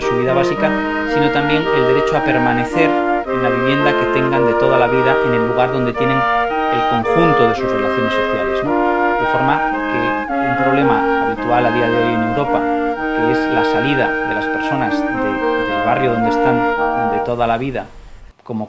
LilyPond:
<<
  \new Staff \with { instrumentName = "flute" } { \time 4/4 \tempo 4 = 111 dis''2 f''4 dis''4 | g''4 f''4 dis''2 | d''4 dis''2 f''4 | g''4 f''4 dis''2 |
f''4 g''4 gis''4 f''4 | g''4 gis''4 f''2 | g''1~ | g''4 f''2 g''4 | }
  \new Staff \with { instrumentName = "oboe" } { \time 4/4 ais'1~ | ais'2 c''2 | ais'2. d''4 | dis''4 d''4 c''2 |
ais'2 c''4 gis'4 | ais'4 c''2 ais'4~ | ais'1 | c''2 ais'2 | }
  \new Staff \with { instrumentName = "clarinet" } { \time 4/4 g'8 f'8 dis'4. d'8 g'4 | dis'4 f'4 g'4 f'4~ | f'4 g'2 ais'4~ | ais'4 gis'4 g'4 gis'8 g'8 |
f'4 dis'2 cis'4~ | cis'4 dis'2 d'4 | dis'1~ | dis'2 d'4 ais4 | }
  \new Staff \with { instrumentName = "bassoon" } { \time 4/4 dis8 f8 g8 gis8 ais4 dis4 | dis'4 d'4 c'4 a4 | ais4 dis2 ais4 | dis'4 ais4 c'2 |
d'4 dis'4 gis4 cis'8 c'8 | ais4 gis2 ais4 | dis2. dis'8 d'8 | c'8 ais8 gis4 ais4 dis4 | }
>>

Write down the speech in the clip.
su vida básica, sino también el derecho a permanecer en la vivienda que tengan de toda la vida en el lugar donde tienen el conjunto de sus relaciones sociales. ¿no? De forma que un problema habitual a día de hoy en Europa, que es la salida de las personas del barrio donde están de toda la vida como